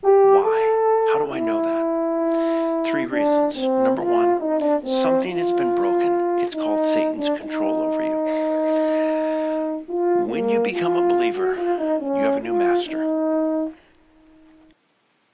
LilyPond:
\new Staff \with { instrumentName = "horn" } { \time 4/4 \tempo 4 = 140 g'4 a'2 e'4~ | e'2.~ e'16 d'8.~ | d'16 c'4 f'4 dis'8 d'8 c'8.~ | c'16 f'2. dis'8.~ |
dis'8. d'8 dis'2~ dis'8.~ | dis'2. f'4 | ais4 f'4. fis'8 f'8 dis'8 | cis'4 f'4 dis'2 | }